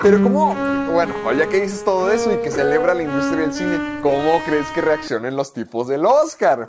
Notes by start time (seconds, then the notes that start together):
0.02 G3
0.52 C#4
1.02 G#3
2.02 A#3
2.57 B3
3.05 C#4
3.55 D4
4.09 D#4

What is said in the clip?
Pero cómo, bueno, ya que dices todo eso y que celebra la industria del cine, ¿cómo crees que reaccionen los tipos del Oscar?